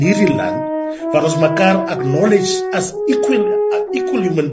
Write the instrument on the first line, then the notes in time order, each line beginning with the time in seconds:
horn
0.01 D#4
0.98 E4
1.92 F#4
2.92 G#4
3.87 F#4